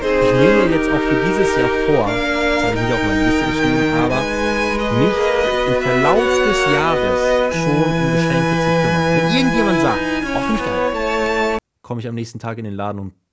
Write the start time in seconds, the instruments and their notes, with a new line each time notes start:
0.00 cello C4, viola D#4, violin G#4 C5
0.35 cello C#4
0.66 cello D#4, violin G4 A#4
2.04 cello A#3, viola D4, violin A#4 F5
2.73 viola D#4, cello D#4, violin G5
3.45 cello D#3
4.09 cello G#3, violin B4 G#5
4.78 viola G#4, violin D#5
5.11 cello A#3
5.46 cello B3, viola F#4
5.81 violin E5
6.15 violin C#5 F#5
6.50 cello A#3
6.81 cello B3, violin B4 D#5
7.50 cello E3, viola E4, violin G#5
9.54 cello E4
9.91 cello D#4
10.23 cello C#4, violin C#5
10.58 cello B3
10.92 cello A3, violin A5